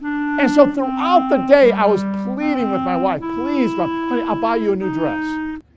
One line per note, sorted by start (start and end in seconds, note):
0.00 0.77 D4
0.77 1.57 C4
1.58 2.37 G3
2.37 3.17 C4
3.18 4.77 E4
4.77 5.57 D#4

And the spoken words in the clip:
And so throughout the day, I was pleading with my wife, please, God, honey, I'll buy you a new dress.